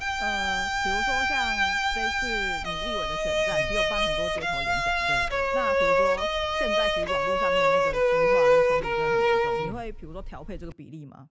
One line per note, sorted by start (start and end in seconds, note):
0.00 2.64 G5
2.64 4.40 D#5
4.41 5.29 F5
5.30 6.17 C#5
6.17 7.05 D#5
7.07 7.93 C#5
7.93 8.81 B4
8.83 9.71 A#4